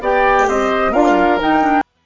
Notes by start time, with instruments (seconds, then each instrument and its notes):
0.00 bassoon B3, clarinet G4, oboe D5, flute G5
0.47 bassoon C4, oboe C5, flute D#5
0.92 bassoon D4, clarinet F4, oboe A#4, flute F5
1.40 clarinet D#4, bassoon D#4, flute G5
1.62 clarinet D4